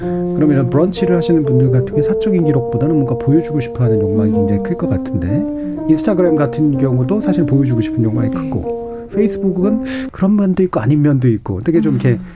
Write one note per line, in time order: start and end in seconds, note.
0.00 0.94 F3
0.96 1.43 A#3
1.43 1.65 A3
1.65 1.89 G3
1.91 2.39 A3
2.41 3.83 A#3
3.83 4.31 A3
4.32 4.80 A#3
4.80 5.27 C4
5.27 5.75 D4
5.76 6.23 D#4
6.23 6.71 A#3
6.73 7.21 C4
7.21 7.69 D4
7.69 8.15 D#4
8.15 8.62 C4
8.62 9.10 A#3
9.12 9.60 G3
9.61 10.09 C4